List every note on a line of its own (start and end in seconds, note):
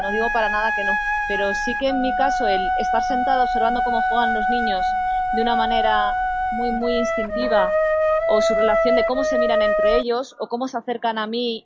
0.00 1.82 G#5
1.86 6.81 F#5
6.81 7.26 E5
7.28 8.19 D#5
8.19 9.10 E5
9.11 10.02 D#5